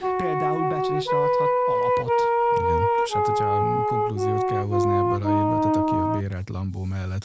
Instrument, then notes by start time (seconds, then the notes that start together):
saxophone
0.00 F#4
1.05 B4
2.05 A#4
3.08 G#4
4.12 F#4
4.66 F4
5.19 D#4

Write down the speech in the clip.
például becslésre adhat alapot. Igen. És hát, hogyha konklúziót kell hozni ebből a hírbe, tehát aki a bérelt Lambó mellett